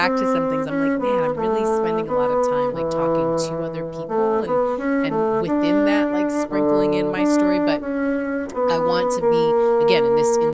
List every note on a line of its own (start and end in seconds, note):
0.00 0.67 C4
0.67 0.99 C#4
0.99 1.33 B3
1.35 2.04 A3
2.07 2.72 B3
2.72 4.08 E3
4.08 4.42 A3
4.46 4.77 B3
4.77 5.09 C#4
5.09 5.43 A3
5.46 6.48 D4
6.49 7.15 D3
7.15 7.80 D4
7.80 8.48 C#4
8.53 9.20 B3
9.20 10.53 A#3